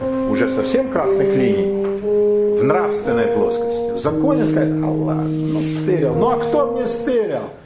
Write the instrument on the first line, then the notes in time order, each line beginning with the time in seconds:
tuba
0.00 C4
1.01 G3
2.00 G#3
3.03 A#3
4.07 D#3
6.11 A#3